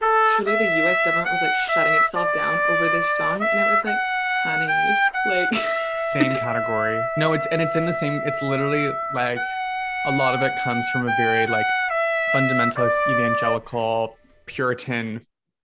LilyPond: \new Staff \with { instrumentName = "trumpet" } { \time 4/4 \tempo 4 = 141 a'4 e''2 fis''4 | e''4 d''2. | e''4 fis''2 g''4 | fis''4 e''2.~ |
e''1~ | e''2 fis''2~ | fis''2 g''4 fis''4 | e''2 d''2 | }